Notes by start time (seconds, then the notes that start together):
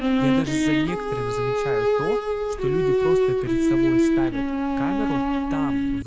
0.00 C4
0.46 D#4
0.86 G#4
2.59 F#4
3.46 E4
4.32 C#4